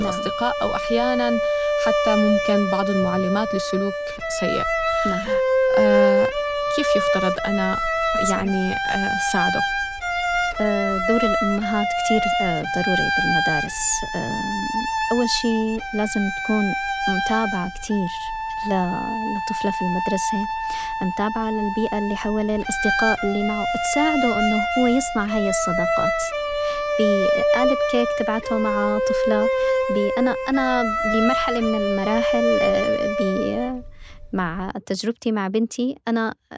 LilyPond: \new Staff \with { instrumentName = "violin" } { \time 4/4 \tempo 4 = 57 d''1 | e''4 c''4 d''4 e''4 | g''4. f''8 e''4 f''4 | g''4 a''2 g''4~ |
g''4 a''2.~ | a''4. g''8 f''2 | e''4 d''2 c''4~ | c''4 e''4 d''2 | }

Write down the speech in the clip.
الأصدقاء أو أحيانا حتى ممكن بعض المعلمات لسلوك سيء نعم. آه كيف يفترض أنا يعني آه ساعده؟ آه، دور الأمهات كتير آه، ضروري بالمدارس أول شيء لازم تكون متابعة كتير لطفلة في المدرسة متابعة للبيئة اللي حواليه الأصدقاء اللي معه تساعده أنه هو يصنع هاي الصداقات. بقالب كيك تبعته مع طفلة أنا أنا لمرحلة من المراحل آه، مع تجربتي مع بنتي أنا